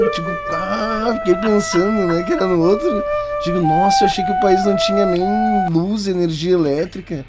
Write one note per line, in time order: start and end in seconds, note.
0.00 1.01 D5
1.02 2.57 E5
2.59 3.61 D5
3.61 4.13 G5
4.14 4.64 F#5
4.64 5.15 E5
5.17 5.68 F#5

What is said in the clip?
Eu digo, ah, fiquei pensando, né? Que era no outro. Digo, nossa, eu achei que o país não tinha nem luz, energia elétrica.